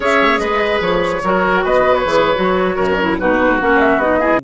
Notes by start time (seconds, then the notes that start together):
0.00 C#4 G#4 C#5 E5
0.38 G#3 B4 D#5
0.80 F3 C#5
1.23 F#3 F#4 A#4
1.64 B3 B4 D#5
1.94 C#5
2.05 E3 G#4
2.35 F#3 F#4
2.75 F#2 A#4
3.00 E4
3.18 B2 D#4 F#4 B4
3.60 A#3 C#4 F#5
3.80 E5
3.97 B3 D#4 D#5
4.19 E4 G#4